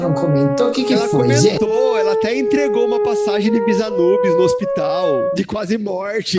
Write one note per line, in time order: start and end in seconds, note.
0.00 0.76 C#4
0.76 1.53 G#4
1.55 2.31 A4
2.31 3.44 G#4
3.44 3.82 A#4
3.85 4.60 B4
4.60 5.37 C#5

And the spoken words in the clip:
não comentou. O que, que ela foi, comentou, gente? Ela até entregou uma passagem de Bisanubis no hospital, de quase morte.